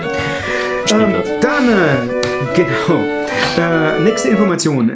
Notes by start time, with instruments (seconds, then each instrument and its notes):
0.00 tuba A#3, horn C#4, violin C#5, trumpet F#5
0.42 tuba B3, horn F#4, violin B4, trumpet D5
0.83 tuba C#4, horn E4, trumpet E5
1.05 violin A4
1.24 horn D4, tuba D4, trumpet F#5
1.45 violin B4
1.64 tuba A#3, horn C#4, violin C#5
2.06 tuba B3, horn F#4, violin B4, trumpet D5
2.45 tuba C#4, horn E4, trumpet E5
2.67 violin A4
2.84 horn D4, tuba D4, trumpet F#5
3.28 tuba B3, violin B4, trumpet G5
3.50 horn E4, violin C#5
3.68 horn F#4, violin D5, trumpet F#5
3.90 tuba A3
4.07 tuba G#3, horn B3, trumpet E5
4.30 tuba A#3, horn C#4, violin C#5